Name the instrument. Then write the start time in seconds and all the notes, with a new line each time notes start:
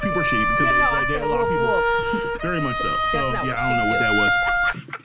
oboe
0.00 D5
1.21 A#4
2.39 D#5
3.55 F5